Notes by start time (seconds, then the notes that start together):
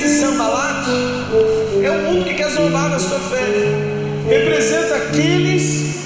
0.00 D4
0.43 C#4
0.85 B3
1.30 A3
1.69 G3
2.13 F#3
2.55 E3
2.97 F#3
3.39 G#3
4.24 A3
5.09 D3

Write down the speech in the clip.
e Sambalat é o mundo que quer zombar da sua fé. Representa aqueles